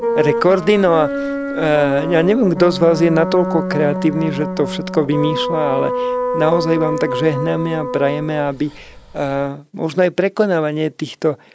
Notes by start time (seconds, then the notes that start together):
0.00 A#3
0.43 G#3
0.86 C#4
1.72 C#3
2.54 F#3
5.09 B3